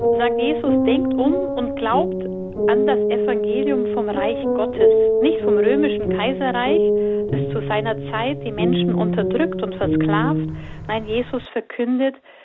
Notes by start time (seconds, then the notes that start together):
0.00 A#3
0.66 C4
1.29 C#4
1.91 F#3
2.56 G#3
4.13 C#4
4.43 B3
4.77 A3
5.39 G#3
6.05 F#3
6.64 G#3
7.31 C#3
8.58 F3
9.18 F#3
9.82 D#3